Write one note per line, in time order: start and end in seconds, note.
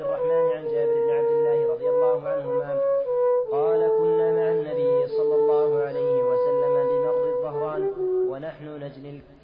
0.00 0.17 C#5
0.17 0.58 B4
0.62 1.80 A#4
1.80 2.21 B4
2.22 2.42 C#5
2.44 2.64 B4
2.64 3.04 C#5
3.04 3.45 B4
3.45 4.67 A4
4.68 5.09 B4
5.09 5.89 A4
5.89 7.51 B4
7.51 7.71 A4
7.73 7.94 G4
7.96 8.37 F#4